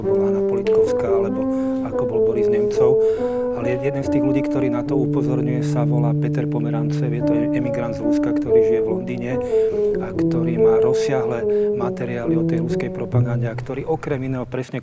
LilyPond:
\new Staff \with { instrumentName = "tuba" } { \time 4/4 \tempo 4 = 142 g4. a8 b8 g8 c'4~ | c'8 b8 a8 gis4 a4 b8~ | b8 cis'4 d'2 d8~ | d1~ |
d4 d'4 cis'4 d'4 | a4 fis4 b8 a8 gis8 fis8 | e4 a2 gis4 | fis4 e4 fis4 b,4 | }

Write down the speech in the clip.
bola Hanna Politkovská, alebo ako bol Boris Nemcov. Ale jeden z tých ľudí, ktorý na to upozorňuje, sa volá Peter Pomerancev. Je to emigrant z Ruska, ktorý žije v Londýne a ktorý má rozsiahle materiály o tej ruskej propagande a ktorý okrem iného presne